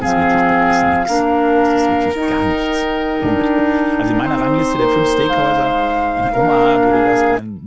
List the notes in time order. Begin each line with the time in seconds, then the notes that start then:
0.00 F3 C4 G#4 F5
1.07 A#3 D4 A#4
2.12 D#4 G5
3.20 D4
4.24 C4 C5
4.77 A#3
5.28 G#3 F5
6.32 A#3 D4 A#4
6.90 G#4